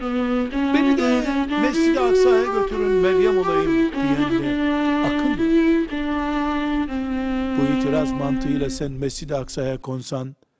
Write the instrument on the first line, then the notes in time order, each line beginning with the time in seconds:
viola
0.00 B3
0.51 C#4
0.98 B3
1.24 C#4
1.49 D4
1.73 E4
1.97 F#4
2.44 G4
2.73 F#4
3.43 G4
3.66 E4
3.94 C#4
4.18 D4
4.29 E4
4.42 D4
5.37 E4
5.90 D4
6.87 C4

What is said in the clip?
Beni de Mescid-i Aksa'ya götürün Meryem olayım diyende akıl yoktur. Bu itiraz mantığıyla sen Mescid-i Aksa'ya konsan